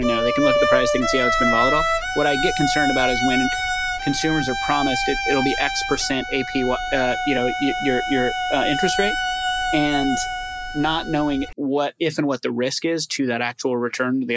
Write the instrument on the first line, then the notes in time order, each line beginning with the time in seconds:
violin
0.02 D5
1.01 E5
2.01 F#5
3.99 G5
6.00 F#5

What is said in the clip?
of know they can look at the price, they can see how it's been volatile. What I get concerned about is when consumers are promised it, will be X percent AP, uh, you know, your your uh, interest rate, and not knowing what if and what the risk is to that actual return to the